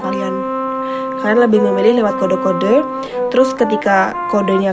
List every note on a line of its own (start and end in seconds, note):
0.00 1.52 C4
1.52 2.04 B3
2.06 3.09 C4
3.10 3.33 B3
3.33 3.58 C4
3.58 3.83 D4
3.85 4.11 E4
4.12 4.63 F4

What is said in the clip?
kalian. Kalian lebih memilih lewat kode-kode. Terus ketika kodenya